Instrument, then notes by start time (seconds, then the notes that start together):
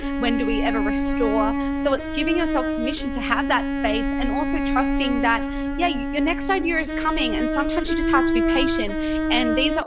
viola
0.00 C#4
1.97 D#4
2.97 C#4
6.87 D#4
7.87 E4
8.87 D#4